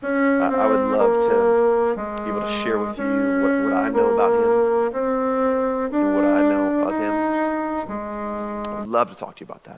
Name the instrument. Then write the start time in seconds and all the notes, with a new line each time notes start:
bassoon
0.02 C#4
0.49 C4
0.98 A#3
1.95 G#3
2.96 C#4
3.93 A#3
4.92 C4
5.90 D4
6.88 D#4
7.87 G#3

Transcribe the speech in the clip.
I, I would love to be able to share with you what, what I know about him and what I know of him. I would love to talk to you about that.